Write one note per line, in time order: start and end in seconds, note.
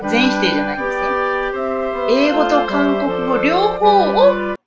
0.00 0.76 G3
0.00 0.78 D4
0.00 0.76 B4
0.00 1.55 G5
0.76 1.52 B3
0.76 2.29 G4
0.76 1.52 D5
1.52 1.91 C4
1.52 3.80 C5
1.52 2.28 E5
1.92 2.30 B3
2.28 2.68 A3
2.28 2.67 F4
2.28 2.66 F5
2.68 3.05 G3
2.68 3.03 G4
2.68 3.07 E5
3.03 3.80 F3
3.03 3.79 A4
3.03 4.56 D5
3.80 4.56 G3
3.80 4.19 G4
3.80 4.56 B4
4.19 4.56 F4